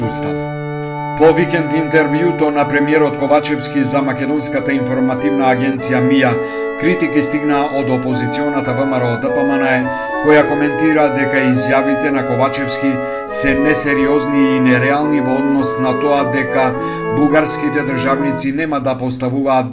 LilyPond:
<<
  \new Staff \with { instrumentName = "trumpet" } { \time 4/4 \tempo 4 = 104 fis''1~ | fis''1~ | fis''4 g''4 e''2~ | e''2 fis''2 |
gis''4 a''4 gis''4 fis''4 | gis''4 e''2 dis''4 | cis''2 b'4 cis''4 | d''4 cis''4 b'2 | }
  \new Staff \with { instrumentName = "horn" } { \time 4/4 a'1~ | a'1 | b'2 a'2~ | a'1 |
d''4 cis''4 b'4 cis''4 | dis''4 cis''2 b'4 | a'2 fis'8 gis'8 a'4~ | a'2. gis'4 | }
  \new Staff \with { instrumentName = "trombone" } { \time 4/4 d'1~ | d'1~ | d'2 cis'2~ | cis'2 d'4 e'4 |
b8 b'8 e'8 fis'8 gis'4 a'4 | gis'2.~ gis'8 fis'8 | e'2 d'4 e'4 | d'8 b8 cis'8 a8 fis'4 e'8 dis'8 | }
  \new Staff \with { instrumentName = "tuba" } { \time 4/4 d1~ | d2. d'4 | b4 g4 a2~ | a2 d'4 cis'4 |
b4 cis'8 dis'8 e'8 dis'8 cis'4 | c'4 cis'2 gis4 | a2 b4 a8 gis8 | fis4 e4 dis4 e4 | }
>>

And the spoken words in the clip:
устав. По викенд интервјуто на премиерот Ковачевски за Македонската информативна агенција МИА, критики стигнаа од опозиционата ВМРО ДПМН, која коментира дека изјавите на Ковачевски се несериозни и нереални во однос на тоа дека бугарските државници нема да поставуваат